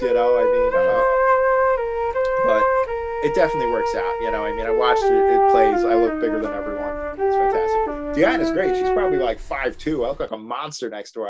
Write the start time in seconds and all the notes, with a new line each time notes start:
0.00 B4
0.70 C5
1.77 A#4
2.14 C5
2.86 A#4
4.66 A4
5.01 G4
5.71 F4
6.06 D#4
6.43 D4
7.18 G4
7.52 A4
7.87 D4
8.21 E4
8.57 F#4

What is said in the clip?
You know, I mean, nice. um, but it definitely works out. You know, I mean, I watched it. It plays. I look bigger than everyone. It's fantastic. Deanna's great. She's probably like five two. I look like a monster next door.